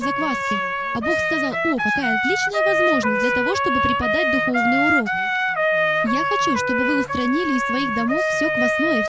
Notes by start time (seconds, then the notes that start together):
0.00 C#5
1.01 D#5
1.51 E5
1.77 G#5
2.02 F#5
2.53 D#5
3.03 B4
3.52 C#5
4.01 D#5
4.53 F5
5.05 F#5
5.55 D#5
6.06 C#5
6.54 B4
7.07 C#5
8.08 D#5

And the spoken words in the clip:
закваски. А Бог сказал, «О, какая отличная возможность для того, чтобы преподать духовный урок. Я хочу, чтобы вы устранили из своих домов все квасное в